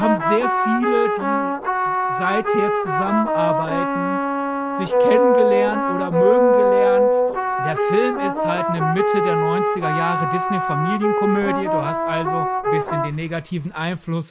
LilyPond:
\new Staff \with { instrumentName = "trombone" } { \time 4/4 \tempo 4 = 147 dis'8 e'8 fis'4 gis'4 cis'4 | fis'2 gis'4 fis'8 e'8 | dis'4 cis'2. | b2 cis'4 b4~ |
b2 fis'4 gis'4 | cis'8 dis'8 e'8 fis'8 gis'2 | fis'2. gis'4 | cis'8 dis'8 e'4 fis'4 gis'8 e'8 | }